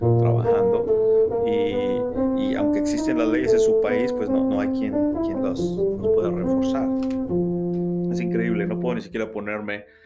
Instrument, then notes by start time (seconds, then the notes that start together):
tuba
0.00 A#2
0.44 A#3
0.86 A3
1.30 A#3
1.71 B3
2.15 C4
2.57 D4
2.97 D#4
3.45 A3
3.87 B3
4.26 C4
4.92 D4
5.14 E4
5.34 C4
5.58 F3
5.76 G3
6.02 A3
6.21 F3
6.43 C4
7.29 F3